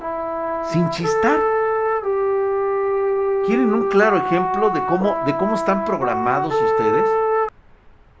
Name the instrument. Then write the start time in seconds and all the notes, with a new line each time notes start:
trombone
0.00 E4
1.02 A4
2.03 G4
4.00 F#4
5.02 E4
6.00 F#4
6.49 A4